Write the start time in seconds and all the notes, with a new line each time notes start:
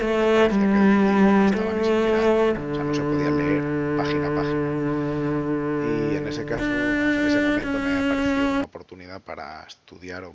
0.00 A3
0.50 G3
1.53 A3
2.56 D3
6.58 D4
7.63 C#4